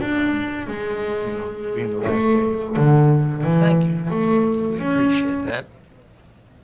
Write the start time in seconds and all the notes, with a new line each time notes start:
0.00 D4
0.67 G#3
2.07 A3
2.76 D3
3.43 E3
4.10 A3
4.78 C#4